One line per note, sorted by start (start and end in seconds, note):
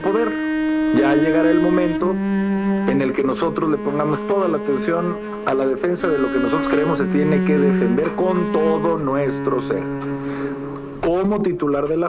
0.00 2.00 D#4
2.00 3.00 G3
3.01 5.99 G#3
5.99 6.98 C#4
6.98 7.98 F#3
8.00 9.00 G#3
9.00 11.00 C#3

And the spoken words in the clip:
poder ya llegará el momento en el que nosotros le pongamos toda la atención a la defensa de lo que nosotros creemos se tiene que defender con todo nuestro ser. Como titular de la